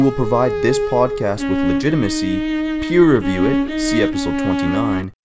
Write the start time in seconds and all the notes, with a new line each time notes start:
0.00 G#4
1.37 C#4
1.84 D#4
3.21 C#4
3.68 D#4
4.12 C#4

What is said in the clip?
will provide this podcast with legitimacy, peer review it, see episode 29,